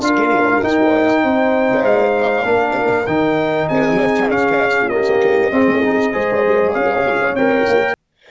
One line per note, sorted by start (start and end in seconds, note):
0.00 0.61 D4
0.00 0.62 F4
0.00 1.23 A#4
0.00 0.63 F5
0.62 2.43 D#4
0.62 1.23 D#4
0.62 1.84 G5
1.23 1.83 C4
1.23 2.46 C5
1.83 2.44 G#3
1.83 3.06 F5
2.43 3.06 A#3
2.43 3.04 D4
2.43 3.68 A#4
3.06 3.68 D#3
3.06 4.29 D#4
3.06 3.67 G5
3.68 4.29 C4
3.68 4.91 G#4
3.68 4.29 G#5
4.29 4.90 C#4
4.29 5.52 C#4
4.29 4.89 F5
4.89 5.50 A#3
4.89 5.51 G4
4.89 6.72 D#5
5.50 5.81 C4
5.50 6.13 C4
5.50 6.12 G#4
5.84 6.12 D#4
6.12 6.74 G#3
6.12 7.35 G#4
6.12 6.73 C5
6.74 7.33 C#4
6.74 7.94 C#5
6.74 7.35 F5
7.33 7.64 C4
7.33 7.94 A#4
7.33 7.94 G5
7.67 7.94 A#3